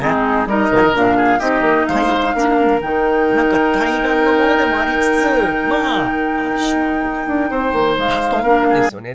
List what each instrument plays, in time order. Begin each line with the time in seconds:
0.00 bassoon G#3, clarinet C4, oboe D#4, flute G#4
0.46 bassoon G3, clarinet D#4, oboe A#4, flute D#5
0.70 bassoon D#3
0.92 bassoon A#2, clarinet D4, flute F5
1.16 oboe G#4
1.39 bassoon C4, clarinet D#4, oboe G4, flute D#5
1.61 bassoon A#3
1.86 bassoon G#3, oboe C5, flute F5
2.34 bassoon A#3, clarinet D4, oboe A#4
2.81 bassoon D#3, clarinet D#4, flute G5
6.59 bassoon D#4
7.27 bassoon D4
7.50 bassoon C4, oboe C5
7.72 bassoon A#3
7.98 bassoon G#3, flute F5
8.42 bassoon A#3, clarinet D4, oboe A#4
8.69 oboe G#4